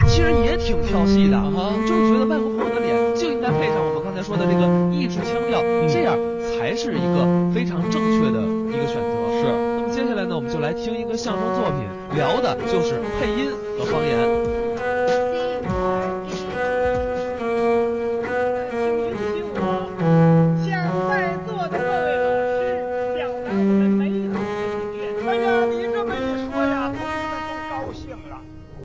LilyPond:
\new Staff \with { instrumentName = "double bass" } { \time 4/4 \tempo 4 = 69 ais4 g4 a4 ais4 | dis4 f4 ais2 | f4 a4 ais2~ | ais4 fis4 b8 ais8 gis4 |
ais4 b4 fis4 b4 | ais4 b8 ais8 gis8 fis8 e4 | fis4 b2 g4 | gis4 ais4 c'8 cis'8 dis'4 | }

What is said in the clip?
其实也挺跳戏的。哈你就是觉得外国朋友的脸就应该配上我们刚才说的这个意志腔调，嗯这样才是一个非常正确的一个选择。是。那么接下来呢，我们就来听一个相声作品，聊的就是配音和方言。首先呢，请允许我向在座的各位老师表达我们美好的祝愿。哎呀，你这么一说呀，同志们都高兴了。